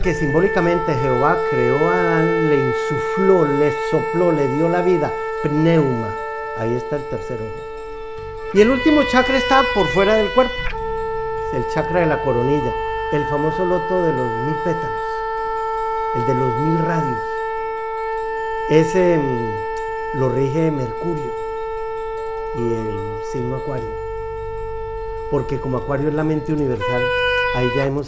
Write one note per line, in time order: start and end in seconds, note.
0.03 8.55 A4
8.55 10.69 B4
10.71 26.78 A4
26.79 27.86 B4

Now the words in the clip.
que simbólicamente Jehová creó a Adán, le insufló, le sopló, le dio la vida, pneuma. Ahí está el tercer ojo. Y el último chakra está por fuera del cuerpo. Es el chakra de la coronilla el famoso loto de los mil pétalos, el de los mil radios. Ese mm, lo rige Mercurio y el signo Acuario. Porque como Acuario es la mente universal, ahí ya hemos